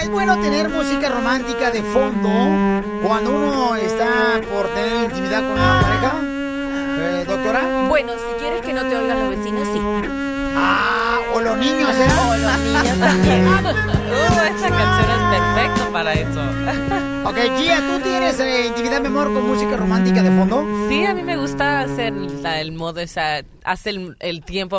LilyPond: \new Staff \with { instrumentName = "cello" } { \time 4/4 \tempo 4 = 85 gis4 cis'8 c'8 ais8 gis8 g4 | gis4 a4~ a16 ais4 c'8.~ | c'16 cis'2 c'4 ais8.~ | ais16 c'4 gis4 cis'4 ais8.~ |
ais16 c'4 cis'4 fis4 gis8.~ | gis2. cis'4~ | cis'8 c'8 cis'8 c'8 ais4 gis4 | fis4 gis4 cis2 | }